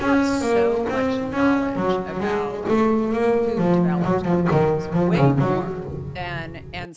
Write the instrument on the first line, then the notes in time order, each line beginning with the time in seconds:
double bass
0.00 C#4
0.40 A#3
0.89 C4
1.32 C#4
1.75 F#3
2.19 G#3
2.68 A3
3.13 A#3
3.57 F3
4.04 F#3
4.25 F3
4.51 D#3
4.93 F3
5.16 C#3
5.38 F#3